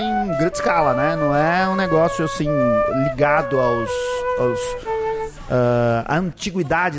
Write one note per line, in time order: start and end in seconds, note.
0.00 0.24 F#5
0.26 0.50 E5
0.51 1.45 D5
1.45 2.41 C#5
2.44 2.90 D5
2.90 3.14 E5
3.18 3.39 D5
3.39 3.86 C#5
3.86 4.82 B4
4.84 5.32 A4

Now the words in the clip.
em grande escala, né? Não é um negócio, assim, ligado aos... aos ah, a antiguidade